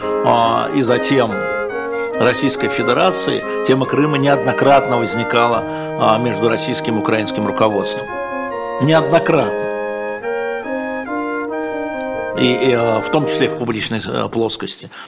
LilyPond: <<
  \new Staff \with { instrumentName = "trumpet" } { \time 4/4 \tempo 4 = 141 gis'2 dis''4 f''4 | fis''8 f''8 dis''4 f''4 dis''4~ | dis''4 cis''4 dis''4 f''4~ | f''4 g''2.~ |
g''2 gis''2 | ais''2 gis''2 | g''4 gis''4 f''4 g''4~ | g''4 f''2 dis''4 | }
  \new Staff \with { instrumentName = "horn" } { \time 4/4 dis'4 f'8 g'8 gis'4 c''4 | ais'4. gis'4. ais'4 | gis'4 ais'2 c''4 | ais'1~ |
ais'4 c''2 cis''4~ | cis''2 c''2 | cis''4 c''4 ais'2 | c''2 ais'8 gis'8 g'4 | }
  \new Staff \with { instrumentName = "trombone" } { \time 4/4 c'4 cis'4 dis'4 gis'4 | cis'4 dis'4 cis'8 c'8 cis'4 | c'4 f'4 dis'2 | d'4 dis'2.~ |
dis'2. f'4~ | f'4 ais4 dis'2 | ais'4 dis'4 f'4 dis'4~ | dis'2 d'4 ais4 | }
  \new Staff \with { instrumentName = "tuba" } { \time 4/4 gis4 cis'4 c'4 ais8 gis8 | ais4 c'4 cis'4 fis4 | gis2 g4 gis4 | ais4 dis2. |
dis'4 c'4 gis4 cis'8 c'8 | ais4 g4 gis2 | ais4 c'4 d'4 dis'8 d'8 | c'8 ais8 gis4 ais4 dis4 | }
>>